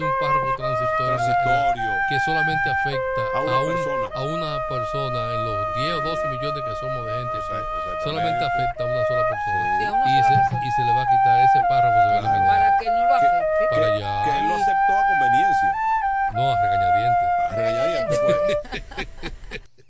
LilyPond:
\new Staff \with { instrumentName = "flute" } { \time 4/4 \tempo 4 = 103 c''4 dis''4 f''4 g''4~ | g''4 c''2 dis''4~ | dis''1~ | dis''2 f''4 dis''4 |
gis''4 g''4 gis''4 g''4 | f''4 g''4 f''4 dis''4 | gis''4 g''2 a''8 g''8 | f''2 e''4 d''4 | }